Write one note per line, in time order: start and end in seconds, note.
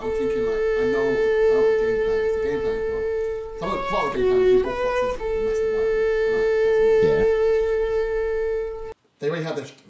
0.01 3.63 A4
3.63 4.14 C#5
4.15 4.64 F#4
4.64 5.15 B4
5.19 8.92 A4